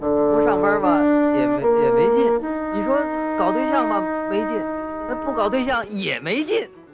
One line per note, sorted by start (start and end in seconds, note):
0.00 0.81 D3
0.81 1.61 D4
1.61 2.40 A#3
2.40 5.69 D#4